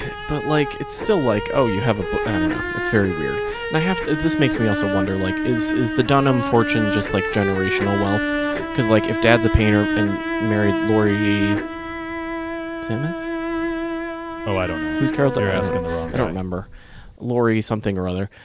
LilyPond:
\new Staff \with { instrumentName = "cello" } { \time 4/4 \tempo 4 = 119 gis'2 ais'2 | gis'8 dis'8 f'4 gis'4 ais'4 | dis'4 d'4 dis'2 | cis'4 d'4 a'8 g'8 fis'8 e'8 |
d'4 e'2 dis'4 | e'2 dis'4 e'4~ | e'1~ | e'4 dis'4 b2 | }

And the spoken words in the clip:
but like it's still like oh you have a book i don't know it's very weird and i have this makes me also wonder like is is the dunham fortune just like generational wealth because like if dad's a painter and married laurie simmons Oh, I don't know. who's carroll Dun- You're asking the wrong guy. i don't remember laurie something or other